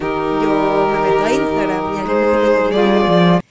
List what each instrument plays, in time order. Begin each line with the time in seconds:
0.00 cello D#3, saxophone D#4, violin G4 A#4
2.03 cello G#3, violin G#4 C5
2.71 cello G3, saxophone F4, violin D5
3.07 cello F3